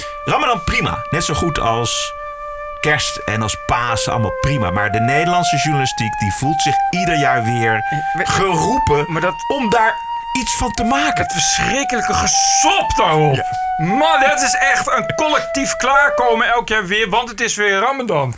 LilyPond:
\new Staff \with { instrumentName = "flute" } { \time 4/4 \tempo 4 = 117 d''1~ | d''2.~ d''8 c''8~ | c''4. f''4. g''8 gis''8~ | gis''8 g''4 f''4 g''4.~ |
g''8 a''4 ais''2~ ais''8~ | ais''4 f''4 g''4 fis''4 | g''4 a''8 g''8 fis''4 g''4 | fis''4 e''2 d''4 | }